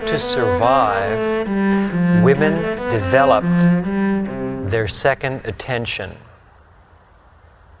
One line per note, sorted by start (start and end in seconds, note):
0.00 0.20 A3
0.20 0.62 B3
0.62 0.84 C4
0.84 1.03 A#3
1.03 1.46 A3
1.46 1.89 G3
1.91 2.34 F3
2.36 2.56 G3
2.56 2.77 A3
2.77 2.98 B3
2.99 3.41 C4
3.41 3.83 F3
3.83 4.26 G3
4.27 4.70 C3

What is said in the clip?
to survive, women developed their second attention,